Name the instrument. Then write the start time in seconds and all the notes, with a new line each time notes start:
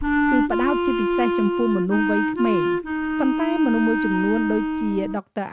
clarinet
0.01 D4
0.48 F4
1.88 D#4
2.35 F4
2.82 D#4